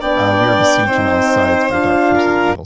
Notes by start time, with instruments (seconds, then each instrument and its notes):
0.00 bassoon B3, horn D4, violin D5, clarinet G5
0.85 bassoon C4, horn D#4, violin C5
1.70 bassoon D4, horn F4, clarinet F5
2.14 violin A#4